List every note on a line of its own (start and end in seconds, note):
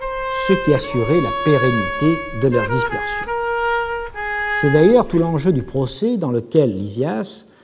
0.00 0.82 C5
0.82 2.46 C#5
2.51 2.68 C5
2.68 2.89 A#4
2.89 3.26 G#4
3.26 4.09 A#4
4.14 4.96 G#4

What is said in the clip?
ce qui assurait la pérennité de leur dispersion? C'est d'ailleurs tout l'enjeu du procès dans lequel Lysias